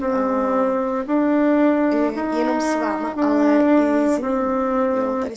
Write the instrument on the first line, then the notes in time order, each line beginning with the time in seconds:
bassoon
0.00 C4
1.06 D4
2.15 D#4
3.15 D4
4.22 C4